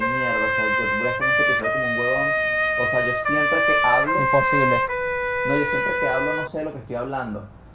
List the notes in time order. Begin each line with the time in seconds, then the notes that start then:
0.00 C5
1.20 D5
1.63 D#5
3.24 D5
4.07 C5
4.88 B4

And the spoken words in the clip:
mierda, o sea, yo voy a estar en este episodio como un huevón. O sea, yo siempre que hablo, Imposible. no, yo siempre que hablo no sé lo que estoy hablando.